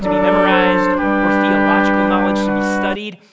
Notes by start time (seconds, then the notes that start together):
0.00 F#3 D4 A4 D5
0.50 C5
0.97 G3 G4 B4
2.46 F#4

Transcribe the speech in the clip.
to be memorized or theological knowledge to be studied,